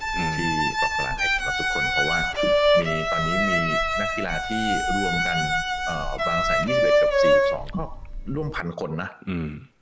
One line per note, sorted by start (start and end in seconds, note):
0.00 1.18 A5
1.18 1.39 G5
1.39 2.34 F#5
2.36 2.83 D5
2.84 4.27 E5
4.28 6.18 F#5
6.18 6.65 E5
6.67 7.10 D5
7.10 7.58 C#5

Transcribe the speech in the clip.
อืมที่ปรับตารางให้สำหรับทุกคน เพราะว่ามีตอนนี้มีนักกีฬาที่รวมกันเอ่อ บางแสน21กับ 42ก็ ร่วมพันคนนะอืม